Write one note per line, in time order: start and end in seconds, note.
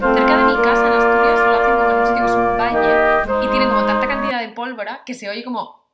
0.00 0.56 A3
0.00 0.53 C4
0.00 2.70 F4
0.00 0.53 C5
0.53 3.24 A#3
0.53 2.17 A#3
0.53 2.69 D5
2.17 2.70 A#2
2.70 3.23 D#3
2.70 3.27 G4
2.70 3.25 D#5
3.23 4.31 G#3
3.23 4.31 D#4
3.23 4.07 C5
4.07 4.31 C#5